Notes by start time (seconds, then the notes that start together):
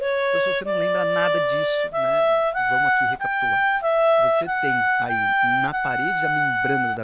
0.00 C#5
0.64 D5
1.91 E5
2.53 F#5
3.19 G5
3.81 E5
4.45 F#5
5.06 G5
5.71 F#5